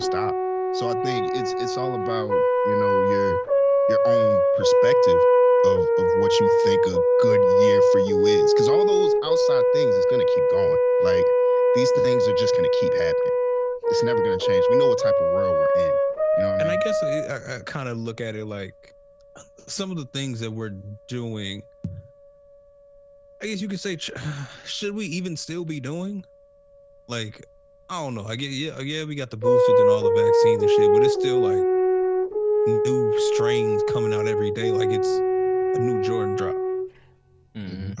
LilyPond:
\new Staff \with { instrumentName = "horn" } { \time 4/4 \tempo 4 = 52 fis'2 b'4 cis''4 | b'4 ais'4 b'4 gis'4 | b'1 | ais'8 b'8 cis''4 dis''4 cis''4~ |
cis''1~ | cis''1~ | cis''4. b'8 ais'8 gis'8 fis'4 | gis'2 fis'2 | }